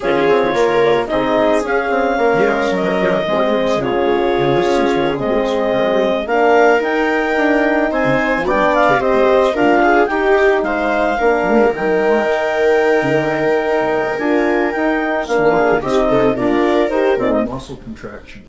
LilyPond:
<<
  \new Staff \with { instrumentName = "clarinet" } { \time 4/4 \tempo 4 = 110 cis''2 dis''4 f''4~ | f''4 dis''2 cis''4~ | cis''4. dis''2 f''8~ | f''8 g''2 gis''4 g''8 |
f''8 dis''4 f''4 g''4 f''8~ | f''4. g''2~ g''8~ | g''2 gis''4 g''4 | f''4 dis''4 d''4 c''8 d''16 dis''16 | }
  \new Staff \with { instrumentName = "viola" } { \time 4/4 gis'4 ais'4 gis'2 | ais'2 gis'2~ | gis'2.~ gis'8 ais'8~ | ais'2~ ais'8 c''4 d''8~ |
d''8 c''4 ais'8 gis'8 g'4 c''8~ | c''8 ais'2.~ ais'8~ | ais'1~ | ais'8 gis'8 g'8 a'8 ais'2 | }
  \new Staff \with { instrumentName = "horn" } { \time 4/4 f'2 dis'4 cis'4~ | cis'2 c'4 f'4~ | f'4. c'2 d'8~ | d'8 dis'2. d'8~ |
d'8 g'4 f'4 dis'4.~ | dis'8 d'4 dis'2~ dis'8~ | dis'2 f'4 dis'4 | d'4 dis'4 f'4 g'8 dis'8 | }
  \new Staff \with { instrumentName = "bassoon" } { \time 4/4 cis'8 c'8 ais4 c'4 cis'8 c'8 | ais8 gis8 fis4 gis4 cis4~ | cis8 cis'4 gis2 ais8~ | ais8 dis'4 d'4 c'4 b8~ |
b8 c'4 d'4 dis'4 gis8~ | gis8 ais4 dis2~ dis8~ | dis4 dis'4 d'4 dis'4 | ais4 c'4 d'4 dis'8 c'8 | }
>>